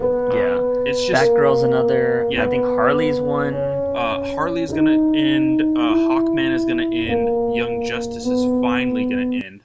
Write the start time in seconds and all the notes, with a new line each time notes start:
0.00 B3
1.17 A#3
2.35 B3
3.51 C#4
4.71 D#4
5.88 E4
7.08 A#3
8.24 B3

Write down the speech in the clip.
Yeah, um, it's just Batgirl's another. Yeah, I think Harley's one. Uh, Harley's gonna end. Uh, Hawkman is gonna end. Young Justice is finally gonna end.